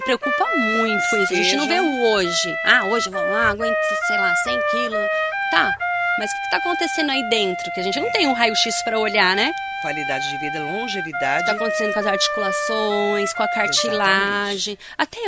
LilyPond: \new Staff \with { instrumentName = "trumpet" } { \time 4/4 \tempo 4 = 135 c''8 d''8 e''4 f''4 g''4~ | g''4 e''2 d''4 | dis''4 f''4 d''4 dis''4 | g''4 f''4 g''2 |
f''1~ | f''4 g''2.~ | g''4 f''4 dis''4 d''4~ | d''4 e''4 f''4 d''4 | }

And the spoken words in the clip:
preocupa muito com isso. A gente não vê Estejam- o hoje. Ah, hoje eu vou lá, aguento, sei lá, 100 quilos. Tá, mas o que está acontecendo aí dentro? Que a gente não tem um raio-x para olhar, né? Qualidade de vida, longevidade. está acontecendo com as articulações, com a cartilagem. Até